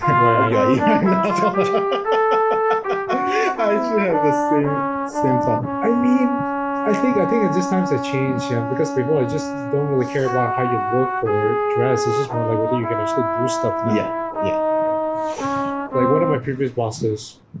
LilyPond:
\new Staff \with { instrumentName = "trombone" } { \time 4/4 \tempo 4 = 117 f'4 c'8 d'8 e'8 f'8 g'4 | a'4. g'8 fis'4 e'4 | d'4 cis'4 d'4 cis'4~ | cis'1~ |
cis'1 | fis'2 gis'2 | dis'4 e'2. | dis'2 cis'4 c'4 | }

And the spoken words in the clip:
Where I- you are in right now. I should have the same same thought. I mean, I think I think at this times have changed, yeah, because people are just don't really care about how you look or dress. It's just more like whether you can actually do stuff now. Yeah, yeah. Like one of my previous bosses,